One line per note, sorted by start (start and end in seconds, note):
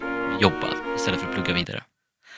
0.00 0.81 A#2
0.00 0.40 C#4
0.00 0.41 F4
0.00 1.61 A#4
0.40 0.81 D#4
0.40 0.82 F#4
0.81 1.22 A#3
0.81 1.23 C#4
0.81 1.64 F4
1.22 1.64 G#3
1.22 1.64 C4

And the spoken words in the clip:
jobba istället för att plugga vidare?